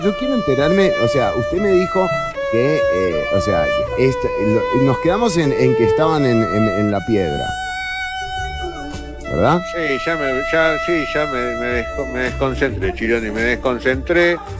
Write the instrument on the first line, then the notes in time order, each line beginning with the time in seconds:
violin
0.00 D5
1.57 E5
2.35 C#5
3.10 D5
3.87 B4
5.41 A4
6.17 E5
6.94 F#5
9.23 E5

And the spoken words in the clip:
Yo quiero enterarme, o sea, usted me dijo que, eh, o sea, que esta- lo- nos quedamos en, en que estaban en, en- en la piedra. ¿Verdad? Sí, ya me, ya, sí, ya me, me, desco- me desconcentré, Chironi, me desconcentré.